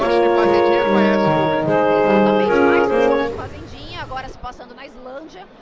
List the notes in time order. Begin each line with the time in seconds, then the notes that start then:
0.00 A#3 F4 A#4 C#5
0.44 G#3
0.81 G3 D#4
1.25 D#3
1.64 G#3 G#4 C5
2.04 G3
2.46 C#4 F4 A#4
2.88 A#3 C#4 C5
3.08 C#5